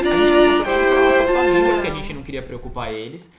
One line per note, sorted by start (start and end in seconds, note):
0.00 0.64 D4
0.00 0.62 F4
0.00 0.65 D5
0.00 0.63 A#5
0.63 1.27 E4
0.63 1.24 G4
0.63 1.90 C5
0.63 1.26 G5
1.24 1.87 F4
1.24 1.92 F4
1.24 1.89 A5